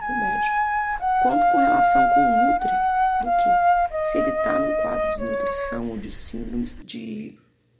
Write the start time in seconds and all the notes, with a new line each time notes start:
0.00 G#5
0.99 F#5
1.30 F5
2.58 F#5
3.24 F5
3.90 D#5
5.17 C#5